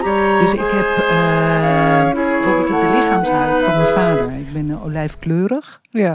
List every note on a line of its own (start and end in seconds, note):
0.00 0.57 G3
0.00 0.55 G4
0.00 0.56 C#5
0.00 0.53 A#5
0.56 1.62 G#3
0.56 2.12 G#4
0.56 1.62 C5
0.56 1.61 G#5
1.61 2.41 C#4
1.61 2.15 C#5
1.61 2.14 F5
2.12 3.18 E4
2.12 2.65 G#4
2.12 2.69 C#5
2.41 2.68 B3
2.65 3.22 A3
2.65 3.18 C#5
2.65 3.60 F#5
3.20 3.71 B3
3.20 3.74 D#4
3.20 4.28 B4
3.60 4.27 E5
3.71 4.24 E3
3.71 4.29 G#4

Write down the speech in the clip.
Dus ik heb bijvoorbeeld de lichaamshuid van mijn vader. Ik ben olijfkleurig ja.